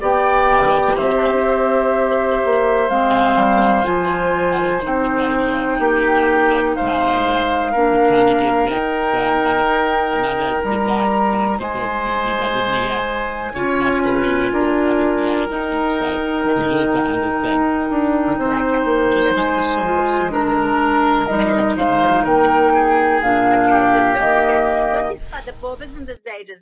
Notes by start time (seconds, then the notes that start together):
0.00 B3 G4 D5 G5
0.96 C4 C5 E5
2.44 A#3
2.89 G#3 C4 F5
3.35 G3
3.83 F3 F4 G#5
4.81 C4 D#4 G5
5.79 A#3 G4
6.75 G#3 C5 F5
7.71 A#3 D4 A#4
8.68 D#4 G5
10.64 G3 A#5
11.59 G#3 C5 G#5
13.53 C#4 F4 C#5
14.03 B4
14.52 D4 A#4
15.47 D#4 G5
16.44 D#3
17.41 D#4
17.90 D4
18.38 C4 C5
18.84 A#3
19.34 G#3 G#5
19.84 F4
20.29 D4 A#4 A#5
21.25 G3 D#4 D#5
21.76 G#3 C5 F5
22.24 A#3 A#4 G5
22.73 G#4
23.21 A#2 D4 F5
23.69 G4
24.17 D#3 A#3 D#5